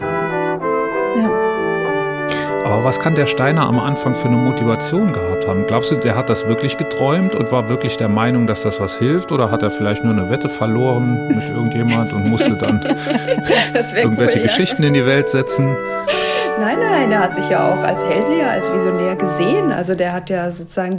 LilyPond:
<<
  \new Staff \with { instrumentName = "trumpet" } { \time 4/4 \tempo 4 = 97 b'4 c''4 d''2 | e''2 fis''2 | e''1~ | e''2.~ e''16 fis''8.~ |
fis''1~ | fis''1~ | fis''4 e''4 d''4 e''4 | fis''4 e''2 d''4 | }
  \new Staff \with { instrumentName = "horn" } { \time 4/4 g'8 fis'8 e'4 a'8 g'4 fis'8 | b'4 a'2.~ | a'1~ | a'1~ |
a'1~ | a'1 | b'2 a'4 g'4 | fis'4 b'4 a'2 | }
  \new Staff \with { instrumentName = "trombone" } { \time 4/4 e'8 d'8 c'8 b8 a4 d'4~ | d'4 cis'4 d'2 | cis'1~ | cis'2.~ cis'16 d'8.~ |
d'1~ | d'1~ | d'4 e'4 fis'4 cis'4 | d'2 cis'4 fis'4 | }
  \new Staff \with { instrumentName = "tuba" } { \time 4/4 e4 a8 g8 fis8 e8 d4 | g4 a8 g8 fis8 e8 d4 | a1~ | a2.~ a16 d'8.~ |
d'4~ d'16 d2~ d8.~ | d2. d'8 cis'8 | b8 a8 g4 fis4 e4 | d4 g4 a4 d4 | }
>>